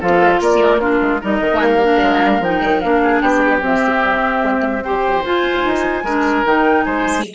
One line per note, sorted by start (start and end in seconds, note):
0.00 0.40 F3
0.00 0.80 F4
0.00 0.40 A4
0.00 0.42 F5
0.40 1.01 A#3
0.40 0.80 A#4
0.40 0.79 D5
0.79 1.20 D4
0.79 1.20 F4
0.79 1.20 A#4
1.01 1.21 G#3
1.20 1.40 G3
1.20 1.82 D#4
1.20 3.02 A#4
1.20 1.62 D#5
1.40 1.60 D#3
1.60 2.00 A#3
1.60 2.43 F5
1.82 2.42 D4
2.03 2.23 G#3
2.24 2.40 G3
2.40 2.60 F3
2.40 2.82 D#4
2.40 2.80 G5
2.63 2.83 D#3
2.80 3.21 A#3
2.80 3.62 D4
2.80 3.20 F5
3.02 3.22 G#4
3.20 3.61 B3
3.20 4.83 G4
3.20 3.61 G5
3.61 5.22 C4
3.61 4.82 C4
3.61 4.83 E5
4.83 5.24 G4
4.83 6.04 C5
4.83 5.23 G5
5.24 5.64 F4
5.24 6.05 F4
5.24 6.46 G#5
5.65 6.03 D#4
6.03 6.43 G#3
6.03 6.45 D4
6.03 6.84 A#4
6.45 6.85 D#3
6.45 7.24 D#4
6.45 6.83 G5
6.83 7.24 G#3
6.83 7.24 C5
6.83 7.24 G#5